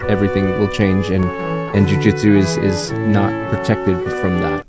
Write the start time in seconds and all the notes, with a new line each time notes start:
0.00 B3 F#4 D5
0.87 G#4
1.16 F#3 C#4 A4 C#5
1.41 E3
1.71 D3 F#4 B4
2.29 E3 E4 G#4
2.59 D4
2.87 A2 C#4 E4 A4
3.44 F#3 F#4
4.04 B3 D5
4.31 D4 G4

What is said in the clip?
Everything will change, and and jujitsu is is not protected from that.